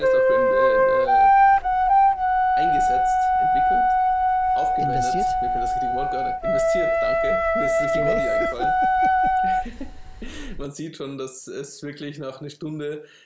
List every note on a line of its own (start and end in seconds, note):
0.00 1.06 C5
1.06 1.59 G5
1.62 1.88 F#5
1.88 2.13 G5
2.13 6.41 F#5
6.41 8.55 E5
8.57 9.64 F#5